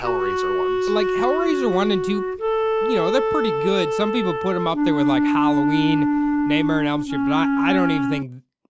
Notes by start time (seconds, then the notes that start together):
0.03 F#4
2.38 A4
4.72 D4
7.05 C#4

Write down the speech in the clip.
the Hellraiser ones? Like Hellraiser 1 and 2, you know, they're pretty good. Some people put them up there with like Halloween, Nightmare on Elm Street, but I, I don't even think